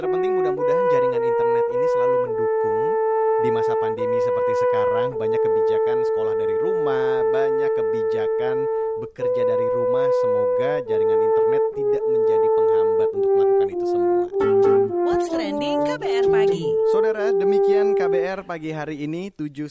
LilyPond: \new Staff \with { instrumentName = "horn" } { \time 4/4 \tempo 4 = 105 fis'4 b'4 ais'4 b'4 | a'2. b'4~ | b'4 a'2.~ | a'1 |
b'2. a'4~ | a'8 gis'8 a'2 g'4 | f'4 g'4 f'8. e'16 d'4 | g'4 a'4 g'2 | }